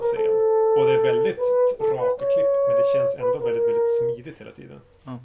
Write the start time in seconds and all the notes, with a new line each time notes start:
0.00 A#4
0.16 A4
1.37 B4
1.79 A4
1.97 B4
2.18 C#5
3.19 B4
3.40 A#4